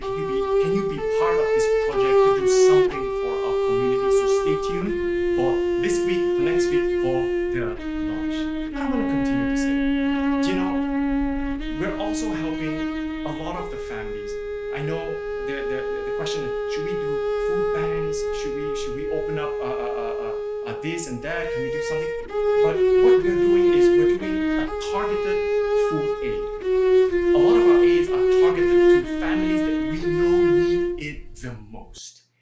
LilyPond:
\new Staff \with { instrumentName = "viola" } { \time 4/4 \tempo 4 = 62 g'4 a'4 g'8 fis'8 g'4~ | g'4 f'2. | dis'4 cis'2. | dis'2 gis'2~ |
gis'1~ | gis'2 ais'4 gis'8 fis'8 | f'4 dis'8 gis'2 fis'8 | f'4 fis'8 f'8 dis'4 f'4 | }